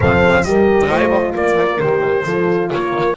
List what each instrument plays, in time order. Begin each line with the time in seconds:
0.00 double bass F3, horn C4 A4, trumpet F5
0.44 double bass G3, horn G4 A#4, trumpet D#5
0.88 double bass A3, horn F4 C5
1.34 double bass A#3, horn A#4, trumpet D5
1.80 double bass D#3, horn G4, trumpet C5
2.24 double bass F3, horn F4 A4
2.71 double bass A#3, horn A#4, trumpet C#5